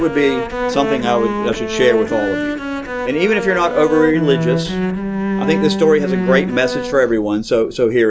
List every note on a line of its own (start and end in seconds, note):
0.00 0.50 A#3
0.50 0.73 B3
0.73 0.99 A3
1.00 1.52 G#3
1.55 2.07 A3
2.08 2.58 D4
2.58 2.84 C#4
2.86 3.10 B3
3.10 3.62 A#3
3.62 4.13 B3
4.13 4.66 E3
4.68 4.94 F#3
4.94 5.97 G3
5.97 6.49 F#3
6.50 7.02 B3